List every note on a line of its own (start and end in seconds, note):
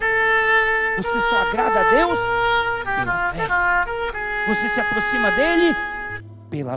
0.00 1.02 A4
1.03 1.55 A#4
1.56 2.07 A4
2.07 2.85 A#4
2.85 3.05 G4
3.05 3.31 F4
3.38 3.48 A4
3.48 3.86 F4
3.86 4.12 A#4
4.13 6.20 G#4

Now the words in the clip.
Você só agrada a Deus pela fé. Você se aproxima dele pela